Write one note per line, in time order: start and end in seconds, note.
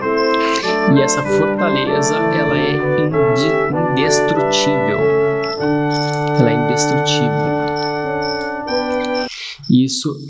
0.00 0.61 A3
0.00 0.61 C4
0.00 0.62 E4
0.00 0.62 C5
0.61 1.23 F#3
0.61 1.22 A3
0.61 2.18 D4
0.61 0.93 D5
0.95 1.24 C5
1.22 1.84 G3
1.22 1.85 G3
1.22 1.55 B4
1.57 1.86 C5
1.85 2.15 F#3
1.85 2.78 A3
1.85 3.10 D5
2.15 2.46 E3
2.15 2.48 E4
2.47 3.09 D3
2.47 3.10 F#4
2.79 3.09 B3
3.09 3.70 A3
3.09 3.71 C#4
3.09 3.39 A4
3.09 3.73 E5
3.39 3.70 G4
3.70 4.01 B3
3.70 4.95 D4
3.70 4.32 F#4
3.70 4.36 D5
4.04 4.32 A3
4.32 4.94 G3
4.32 4.94 B4
4.32 5.60 E5
4.95 5.58 A3
4.95 5.56 C#4
4.95 8.65 A4
5.56 7.42 D3
5.56 9.27 D4
5.56 8.66 F#5
7.42 8.03 D4
8.03 8.65 C#4
8.65 9.28 B3
8.65 9.27 B4
8.65 9.28 G5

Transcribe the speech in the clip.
E essa fortaleza, ela é indestrutível. Ela é indestrutível. Isso